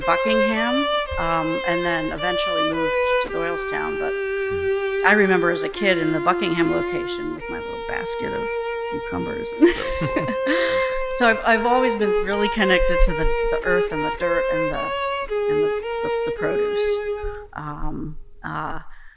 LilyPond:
\new Staff \with { instrumentName = "violin" } { \time 4/4 \tempo 4 = 110 c''4 d''4 c''2 | d''4 b'4 g'2~ | g'2~ g'8 f'4.~ | f'4. ais'2~ ais'8~ |
ais'2 c''2~ | c''4 ais'4 gis'8 ais'8 c''4 | ais'4 gis'8 ais'8 c''4 cis''4 | gis'4 ais'4 gis'2 | }